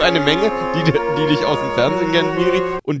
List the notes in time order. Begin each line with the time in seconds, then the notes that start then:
0.00 C#4 F4 G#4 C#5
0.46 C4
0.94 A#3 A#4
1.40 G#3
1.84 F#3 F#4
2.34 F3 C5